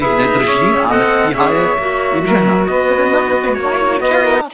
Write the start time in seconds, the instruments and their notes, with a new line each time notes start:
0.00 cello E4, clarinet G#4, saxophone B4, trumpet E5
0.20 cello D#4
0.45 cello C#4, saxophone C#5
0.87 cello C4, clarinet A4, saxophone D#5, trumpet F#5
1.32 cello C#4, clarinet G#4, saxophone C#5, trumpet E5
1.55 cello B3
1.78 cello A#3, clarinet F#4
2.23 cello F#3, saxophone A#4
2.66 cello B3, saxophone B4, trumpet D#5
3.53 cello A#3, trumpet C#5, saxophone C#5
4.00 cello B3, saxophone B4, trumpet D#5
4.22 saxophone A#4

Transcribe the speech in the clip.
jich nedrží a nestíhá je jim žehnat. Said another thing. Why do we carry out